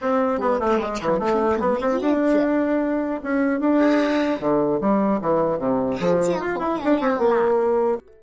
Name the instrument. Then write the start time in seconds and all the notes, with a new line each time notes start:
bassoon
0.01 C4
0.40 B3
0.59 A3
0.80 G#3
1.01 E3
1.19 A3
1.59 B3
1.80 C4
2.01 D4
3.23 C#4
3.60 D4
4.40 D3
4.81 G3
5.21 E3
5.58 C3
6.00 F3
6.39 F4
6.59 E4
6.84 D4
7.00 C4
7.18 A#3